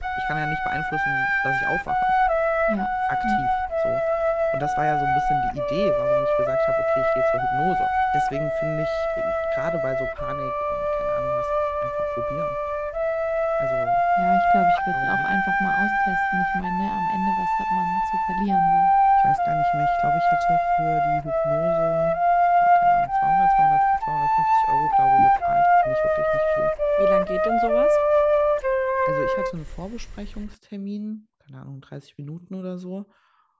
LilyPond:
\new Staff \with { instrumentName = "flute" } { \time 4/4 \tempo 4 = 65 fis''4 g''4 fis''8 e''8 fis''4 | e''4 fis''4 d''4 e''4 | fis''4 e''2 d''4~ | d''2 e''4 f''4 |
g''2 a''2 | g''4 f''2 e''4 | f''4 g''4 a''4 g''8 f''8 | dis''4 d''8 dis''16 f''16 d''4 c''4 | }